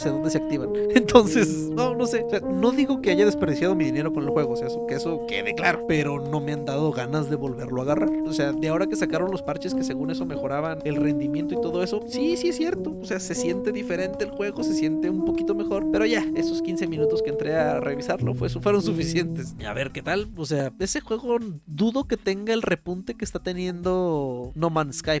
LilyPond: \new Staff \with { instrumentName = "tuba" } { \time 4/4 \tempo 4 = 99 dis'4 gis4 dis4 ais4 | c'4 d'4 dis'4 ais4~ | ais1~ | ais4 dis'2 cis'4 |
c'4 cis'4 d'4 ais4 | b4 fis4 b4 cis'4 | dis'4 e'4 dis'4 e'4 | a4 b4 b,4 e4 | }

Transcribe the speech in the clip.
sé dónde se activan. Entonces, no, no sé. O sea, no digo que haya desperdiciado mi dinero con el juego. O sea, eso, que eso quede claro. Pero no me han dado ganas de volverlo a agarrar. O sea, de ahora que sacaron los parches que según eso mejoraban el rendimiento y todo eso, sí, sí es cierto. O sea, se siente diferente el juego, se siente un poquito mejor. Pero ya, esos 15 minutos que entré a revisarlo fue, fueron suficientes. Y a ver qué tal. O sea, ese juego dudo que tenga el repunte que está teniendo No Man's Sky,